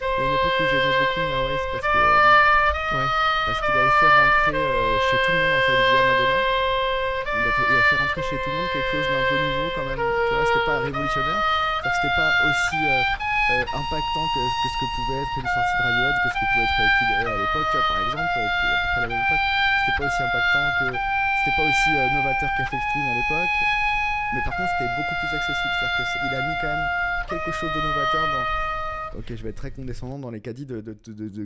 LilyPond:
\new Staff \with { instrumentName = "oboe" } { \time 4/4 \tempo 4 = 66 c''2 d''4 dis''4 | d''4 c''2. | d''4 c''2 ais'4 | dis''4 f''4 g''8 gis''8 ais''4~ |
ais''4 f''4 g''4 dis''4 | f''4 g''4 f''4 g''4~ | g''4 gis''2 f''4~ | f''2 dis''2 | }